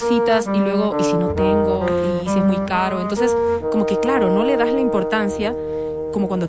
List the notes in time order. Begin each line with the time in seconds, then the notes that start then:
0.00 A#3
0.44 G3
0.89 D3
1.35 D#3
1.78 F3
2.24 G3
2.69 G#3
3.15 A#3
3.59 D#3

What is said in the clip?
citas y luego, y si no tengo, y si es muy caro. Entonces, como que claro, no le das la importancia como cuando